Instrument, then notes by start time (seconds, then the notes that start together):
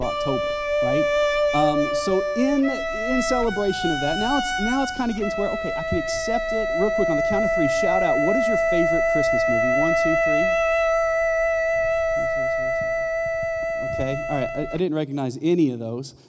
violin
0.02 D5
2.62 E5
3.46 F#5
5.21 E5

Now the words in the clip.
October, right? Um, so in in celebration of that, now it's now it's kind of getting to where okay, I can accept it. Real quick on the count of three, shout out. What is your favorite Christmas movie? One, two, three. Okay, all right. I, I didn't recognize any of those.